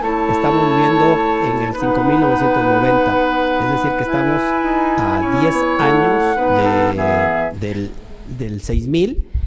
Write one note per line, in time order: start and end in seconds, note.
0.00 1.73 A3
0.00 1.75 E4
0.00 1.72 C#5
0.00 1.76 A5
1.72 4.05 B3
1.72 4.04 D#4
1.72 5.19 B4
1.79 4.07 F#5
4.04 6.35 E4
4.04 4.62 E4
4.04 5.77 G#5
4.62 5.19 D#4
5.21 5.50 C#4
5.21 6.36 C#5
5.51 5.78 B3
5.77 6.35 A3
5.77 6.93 F#5
6.35 6.93 B3
6.35 6.93 D#4
6.35 6.63 B4
6.63 6.92 A4
6.93 7.51 E3
6.93 7.50 B3
6.93 7.54 G#4
6.93 7.53 E5